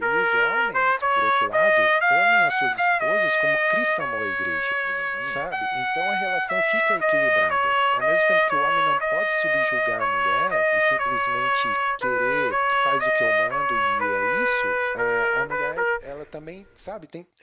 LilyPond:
\new Staff \with { instrumentName = "trumpet" } { \time 4/4 \tempo 4 = 120 ais'4. c''8 cis''4 dis''4 | f''4 fis''8 f''8 dis''2 | cis''2. fis''4~ | fis''4 e''4 dis''4 cis''4 |
dis''4 cis''4 dis''2 | cis''4 dis''4 cis''2 | b'4 cis''4 dis''4 cis''4 | b'2 ais'4 b'8 ais'8 | }